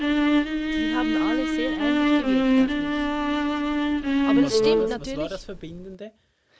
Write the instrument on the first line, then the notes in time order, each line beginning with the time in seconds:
viola
0.00 D4
0.45 D#4
1.79 D4
2.22 C4
2.67 D4
4.03 C#4
4.50 A3